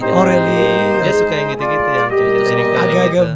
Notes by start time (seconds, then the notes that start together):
0.00 C4 D#4 G4 C5
0.54 A#3
1.05 G#3 G#4
1.57 F4 D5
2.09 G3 G4 A#4 D#5